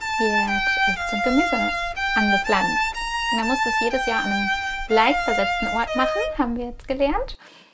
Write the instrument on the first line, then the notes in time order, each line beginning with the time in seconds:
violin
0.00 A5
0.47 G5
0.96 F5
1.96 G5
2.44 A5
2.94 A#5
3.42 A5
3.90 G5
4.89 F5
5.86 D#5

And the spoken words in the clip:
wird Obst und Gemüse angepflanzt. Man muss das jedes Jahr an einem leicht versetzten Ort machen, haben wir jetzt gelernt.